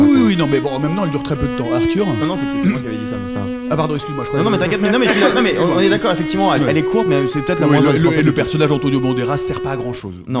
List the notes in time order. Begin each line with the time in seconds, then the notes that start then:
0.02 E4
0.33 D#4
0.65 C#4
1.34 B3
1.64 E4
1.99 D#4
2.32 C#4
2.68 B3
3.98 G#4
4.68 F#4
5.65 E4
6.00 D#4
6.64 F#4
7.32 G#4
8.00 F#4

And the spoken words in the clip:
Oui, oui, quoi. oui, non, mais bon, en même temps, elle dure très peu de temps. Arthur Non, non, c'est que c'était moi qui avais dit ça, mais c'est pas grave. Ah, pardon, excuse-moi, je crois Non, non, mais t'inquiète, mais, non, mais, je suis d'accord- non, mais on, on est d'accord, effectivement, elle, Ouais. elle est courte, mais c'est peut-être la Oui, moins le, le- le personnage Antonio Banderas sert pas à grand chose, Non.